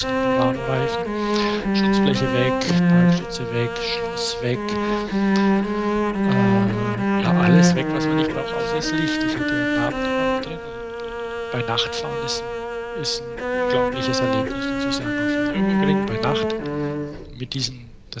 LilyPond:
\new Staff \with { instrumentName = "cello" } { \time 4/4 \tempo 4 = 112 c'4 ais4 gis4 g4 | c'4 f4 ais2~ | ais8 gis4 g4 gis4 g8~ | g8 gis8 g8 f4 dis4 ais8~ |
ais8 dis'4 d'4 c'4 ais8~ | ais1~ | ais4 b4 c'4 cis'4 | d'4 g4 a4 d4 | }